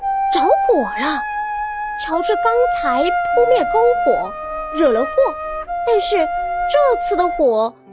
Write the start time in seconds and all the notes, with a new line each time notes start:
0.00 G5
0.71 G#5
2.12 F5
4.23 D#5
5.66 F5